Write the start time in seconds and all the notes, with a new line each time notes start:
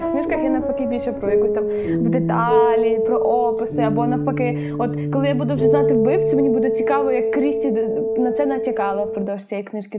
0.00 E4
0.32 D#4
0.59 C#4
1.25 G#3
1.84 E3
2.46 A3
3.70 D3
5.58 A3